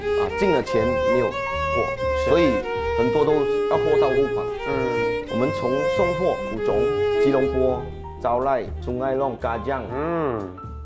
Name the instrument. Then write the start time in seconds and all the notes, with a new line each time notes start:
violin
0.00 G#4
0.29 A#4
0.66 C5
1.31 C#5
1.97 C5
2.62 A#4
3.27 G#4
4.58 A#4
5.27 C5
6.56 G#4